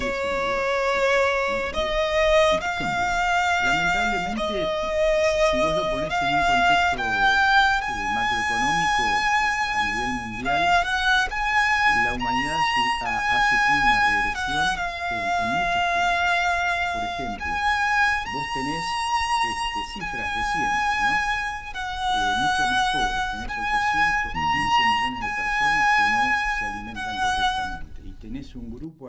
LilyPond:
\new Staff \with { instrumentName = "violin" } { \time 4/4 \tempo 4 = 69 cis''2 dis''4 f''4~ | f''4 dis''2 f''4 | g''4 gis''2. | f''8 fis''8 gis''4 ais''4 gis''4~ |
gis''8 fis''8 f''2. | gis''4 ais''2 gis''4~ | gis''4 fis''2 gis''4 | ais''4 gis''2 fis''4 | }